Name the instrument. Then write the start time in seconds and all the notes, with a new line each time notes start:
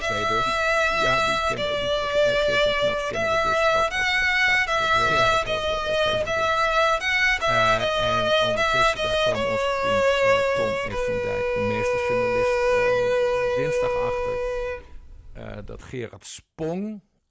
violin
0.00 E5
1.57 D5
3.13 E5
3.90 F#5
4.66 E5
5.46 D#5
6.26 E5
7.00 F#5
7.41 E5
7.79 D#5
8.56 E5
8.95 D#5
9.34 C#5
10.91 B4